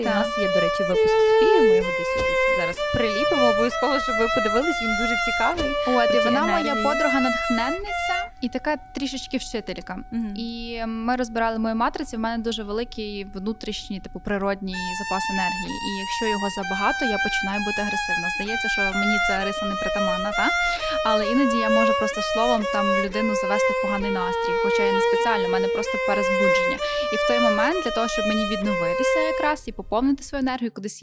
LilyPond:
\new Staff \with { instrumentName = "violin" } { \time 4/4 \tempo 4 = 65 d''4 a'4 c''4 d''4 | e''4 f''4 d''4 e''4~ | e''8 f''8 fis''2.~ | fis''1 |
a''4 ais''4 g''4 gis''4 | g''8 f''8 dis''4 f''8 dis''8 cis''4 | dis''8 cis''8 c''4 ais'2 | c''4 d''4 dis''4 c''4 | }